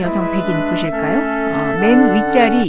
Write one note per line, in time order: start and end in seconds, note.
0.00 0.88 G#3
0.00 0.42 E4
0.00 0.90 B4
0.00 1.76 E5
0.42 0.86 D4
0.89 1.78 A3
0.89 1.76 C#4
0.89 2.64 A4
1.76 2.64 D3
1.76 2.21 D4
1.76 2.64 F#5
2.22 2.64 C#4